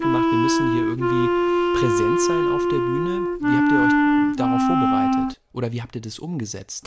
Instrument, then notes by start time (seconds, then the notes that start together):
clarinet
0.00 E4
0.98 F4
3.40 D4
4.35 C4